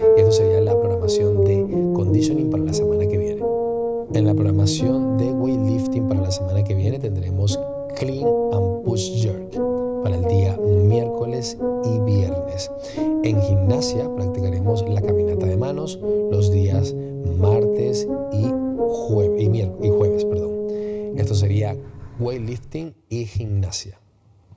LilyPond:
\new Staff \with { instrumentName = "tuba" } { \time 4/4 \tempo 4 = 88 a4 ais8 gis8 g8 f8 dis4 | gis4 ais4 dis4 c'4~ | c'4 cis'4 cis4 cis'4 | ais4 fis4 b4 ais8 gis8 |
ais4 b4 cis'4 dis'8 cis'8 | b4. ais8 gis8 fis4 gis8~ | gis8 cis4 gis4 cis'8 c'8 ais8 | gis8 fis8 gis2 cis4 | }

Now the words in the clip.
Y esto sería la programación de conditioning para la semana que viene. En la programación de weightlifting para la semana que viene tendremos clean and push jerk para el día miércoles y viernes. En gimnasia practicaremos la caminata de manos los días martes y, jueves, y, jueves. Perdón. Esto sería weightlifting y gimnasia.